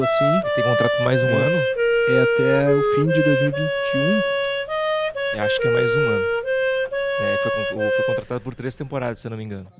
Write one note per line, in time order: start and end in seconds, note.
0.00 0.43 E5
0.43 1.08 D5
1.10 1.75 C5
1.75 2.63 A#4
2.64 3.06 G#4
3.06 3.50 C5
3.52 4.67 C#5
4.67 5.11 D#5
5.14 5.36 C#5
5.39 5.59 C5
5.59 6.43 A#4
6.43 6.87 C5
6.91 7.77 C#5
7.77 8.20 C5